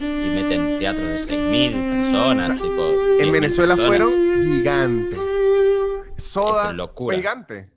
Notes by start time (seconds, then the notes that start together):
0.00 D4
0.81 D#4
1.29 D4
1.71 C4
2.59 G4
3.45 F4
5.15 G4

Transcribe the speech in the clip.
y meten teatros de 6.000 personas. O sea, tipo, En 10.000 Venezuela personas. fueron gigantes. Soda fue gigante.